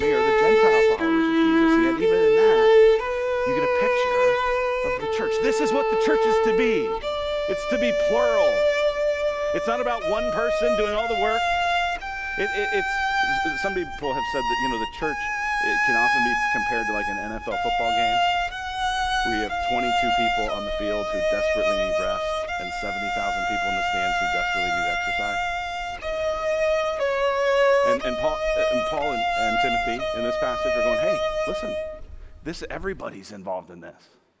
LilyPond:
\new Staff \with { instrumentName = "violin" } { \time 4/4 \tempo 4 = 60 a'4 e'4 a'4 b'4~ | b'4 a'2 d''4~ | d''2 dis''4 f''4 | g''2 ais''4 gis''4~ |
gis''4. f''4 fis''4 f''8~ | f''8 dis''2 f''4.~ | f''2 dis''4 cis''4 | dis''4 f''4 dis''2 | }